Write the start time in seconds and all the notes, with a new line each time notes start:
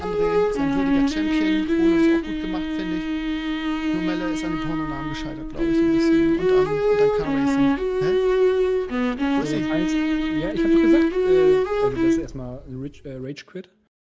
0.00 G#4
0.55 C#4
1.10 D#4
1.67 E4
2.22 D#4
5.58 E4
6.38 F#4
6.65 G#4
7.24 C#4
7.77 F#4
8.89 B3
9.17 C#4
9.44 D#4
10.55 E4
11.11 F#4
11.65 G#4
11.96 E4